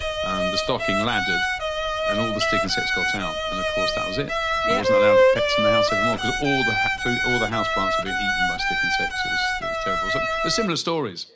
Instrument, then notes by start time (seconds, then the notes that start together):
violin
0.00 D#5
0.79 E5
1.08 F#5
1.59 D#5
2.39 E5
2.68 F#5
3.19 D#5
4.28 E5
4.83 C5
5.35 D5
5.88 E5
6.18 F#5
6.44 G5
6.97 F#5
7.51 E5
8.05 F#5
8.58 G5
9.10 F#5
9.61 E5